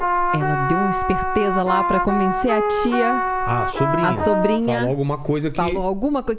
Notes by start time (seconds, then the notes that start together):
0.00 F4
0.40 F#4
1.67 F4
2.07 F#4
2.48 G#4
2.91 F#4
3.76 E4
4.19 D#4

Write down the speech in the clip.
Ela deu uma esperteza lá pra convencer a tia. Ah, sobrinha. A sobrinha Falou alguma coisa que. Falou alguma coisa.